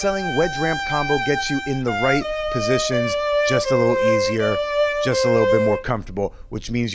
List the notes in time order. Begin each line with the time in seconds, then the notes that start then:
0.00 G5
1.87 F5
2.21 D#5
2.92 D5
3.64 C5
4.39 D5
5.10 C5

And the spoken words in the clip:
selling wedge ramp combo gets you in the right positions just a little easier, just a little bit more comfortable, which means